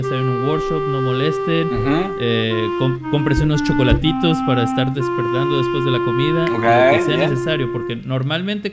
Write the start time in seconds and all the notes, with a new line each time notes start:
0.00 G4
2.47 F4
3.00 D#4
3.48 D4
4.00 C4
4.96 F4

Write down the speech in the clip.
estar en un workshop, no molesten, eh, unos chocolatitos para estar despertando después de la comida, lo que sea necesario, porque normalmente